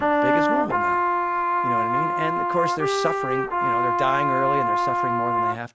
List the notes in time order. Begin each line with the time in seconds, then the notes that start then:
0.00 D4
0.71 F4
2.79 G4
3.50 F4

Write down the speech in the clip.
Big is normal now. You know what I mean? And of course, they're suffering. You know, they're dying early and they're suffering more than they have